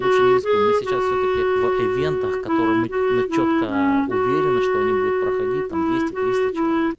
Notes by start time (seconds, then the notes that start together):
0.00 F#4
0.42 G#4
0.83 F#4
2.45 E4
2.88 F#4
3.27 E4
3.66 C#4
4.07 F#4
5.69 E4
6.12 F#4
6.52 E4